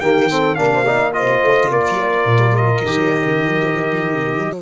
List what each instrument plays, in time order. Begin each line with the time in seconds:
0.00 tuba D#3, trombone A#3, horn G4, trumpet G5
0.29 trombone C4, horn A4
0.55 tuba A#3, trombone D4, horn A#4, trumpet F5
0.73 horn C5
0.85 trombone D#4, horn D5
1.13 trombone F4, horn C5, trumpet D#5
1.42 tuba A3
1.70 tuba A#3, horn A#4, trumpet D5
2.25 tuba A#2
2.55 trumpet D#5
2.85 tuba D#3, trombone G4